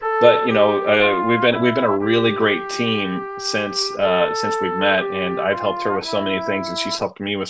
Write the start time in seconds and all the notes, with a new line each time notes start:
0.01 A4
0.49 G4
1.00 F4
1.52 E4
2.00 G4
4.02 A4
4.99 G4
5.50 F4
6.00 E4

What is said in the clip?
but you know, uh, we've been we've been a really great team since uh, since we've met, and I've helped her with so many things, and she's helped me with